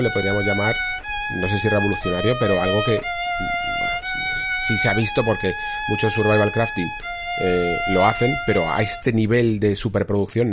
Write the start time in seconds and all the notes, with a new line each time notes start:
0.00 F#5
1.03 G#5
2.01 D#5
3.02 F5
4.01 F#5
5.00 G#5
7.01 F5